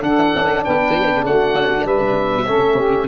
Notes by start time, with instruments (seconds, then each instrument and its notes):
0.00 trombone D4, tuba D4, saxophone A4, oboe F#5
0.35 tuba C#4
0.64 tuba B3, saxophone B4, oboe G5
1.26 tuba A3, saxophone F#4, oboe F#5
1.85 tuba G3, saxophone B4, oboe E5
2.46 tuba A3, trombone C#4, saxophone A4
2.75 saxophone G4